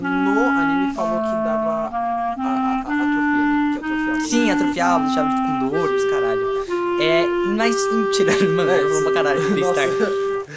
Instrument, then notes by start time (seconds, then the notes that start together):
clarinet
0.00 C#4
0.94 A3
1.90 A#3
2.36 C4
2.86 D4
3.80 D#4
4.28 D4
4.76 C4
5.71 G4
6.67 F4
7.59 G4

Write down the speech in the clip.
No anime falou que dava a, a, a atrofia nele, que atrofiava. Sim, atrofiava, deixava ele com dor os caralho. É, mas, tirando, mano, É, eu falando pra caralho nossa.